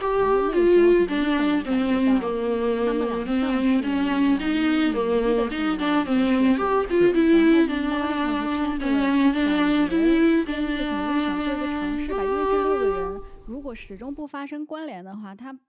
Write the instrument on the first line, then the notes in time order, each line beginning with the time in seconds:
viola
0.00 G4
0.52 F4
1.08 D4
1.65 C4
2.21 A#3
3.26 C4
3.83 C#4
4.39 D#4
4.94 A#3
5.51 D#4
5.78 D4
6.06 C4
6.58 G4
6.90 F4
7.14 E4
7.68 D4
8.80 C#4
9.34 D4
9.90 E4
10.46 D4
12.09 G4